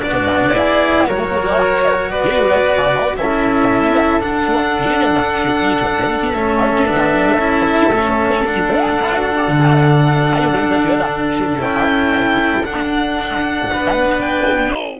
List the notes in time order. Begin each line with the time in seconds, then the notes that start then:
0.00 B3 D4 F#4 D5
0.54 E4 G#4
1.05 F#3 F#4 A#4 C#5
2.10 B3 B4 D5
3.16 C#4 E4 A4 E5
4.20 D4 F#5
6.33 A3 C#4 E5
6.85 B3 D4
7.34 C#4 E4
7.90 A3 C#4
8.44 D4 F#5
9.48 D3
10.52 D4
11.57 C#4 E4 G5
12.64 D4 F#5
13.72 B3 B4
14.20 G5